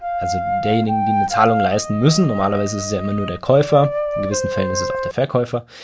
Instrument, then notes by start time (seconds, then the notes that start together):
flute
0.00 F5
0.86 G5
1.29 F5
1.69 D#5
3.46 D5
4.31 C5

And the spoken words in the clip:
also derjenigen, die eine Zahlung leisten müssen, normalerweise ist es ja immer nur der Käufer, in gewissen Fällen ist es auch der Verkäufer,